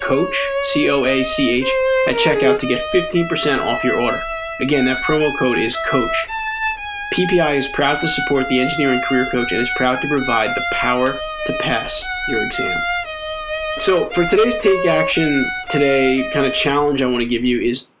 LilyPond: \new Staff \with { instrumentName = "violin" } { \time 4/4 \tempo 4 = 115 cis''2 dis''4 c''4 | ais'8 gis'8 dis''4 e''2~ | e''4 fis''4 gis''4 e''4 | a''4 gis''2 fis''4 |
f''2 fis''4 gis''8 fis''8 | f''4 dis''2 fis''4 | f''4 dis''2 f''8 dis''8 | cis''4 fis''4 f''4 dis''4 | }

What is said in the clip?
COACH, C O A C H, at checkout to get 15% off your order. Again, that promo code is COACH. PPI is proud to support the engineering career coach and is proud to provide the power to pass your exam. So, for today's take action today kind of challenge I want to give you is